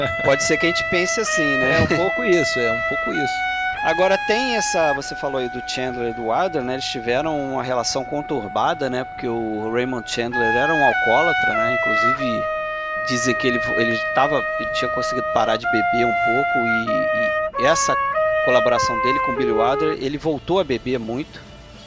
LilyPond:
\new Staff \with { instrumentName = "trumpet" } { \time 4/4 \tempo 4 = 96 e''2 dis''4 e''4~ | e''4 fis''4 gis''2 | fis''1~ | fis''1~ |
fis''8 gis''4 fis''4 e''4 dis''8~ | dis''1~ | dis''4 f''2 dis''4 | cis''4 dis''4 c''4 gis'4 | }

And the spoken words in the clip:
Pode ser que a gente pense assim, né? É um pouco isso, é um pouco isso. Agora tem essa, você falou aí do Chandler e do Wilder, né? Eles tiveram uma relação conturbada, né? Porque o Raymond Chandler era um alcoólatra, né? Inclusive dizem que ele ele tava, ele tinha conseguido parar de beber um pouco e, e essa colaboração dele com o Billy Wilder, ele voltou a beber muito,